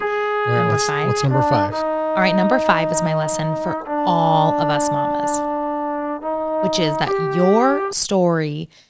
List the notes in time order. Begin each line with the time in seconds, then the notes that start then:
0.00 G#4
1.29 D4
1.70 D#4
3.86 D4
6.21 D#4
7.06 G4